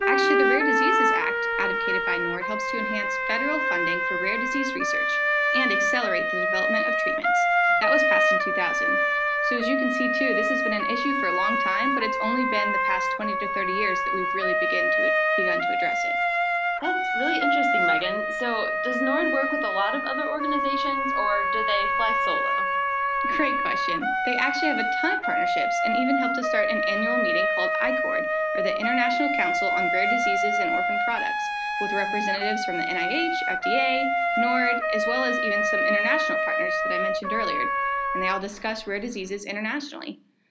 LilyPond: \new Staff \with { instrumentName = "trumpet" } { \time 4/4 \tempo 4 = 50 g'8 a'8 ais'4 c''2 | d''4 dis''4 f''8 dis''8 d''4 | dis''4 cis''4 c''4 cis''4 | dis''4 f''4 fis''8 f''8 dis''4~ |
dis''4 cis''2. | fis''4 f''4 dis''2 | f''2 gis''4 fis''4 | f''4 dis''2 cis''4 | }